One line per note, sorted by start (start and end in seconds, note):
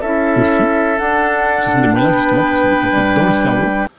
0.00 0.99 C#4
0.00 0.98 E4
0.00 1.94 A4
0.00 0.98 E5
0.98 3.87 D4
0.98 1.96 D4
0.98 1.94 F#5
1.94 2.91 B3
1.94 3.87 B4
1.94 3.87 G5
2.91 3.87 G3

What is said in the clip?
aussi, ce sont des moyens justement pour se déplacer dans le cerveau,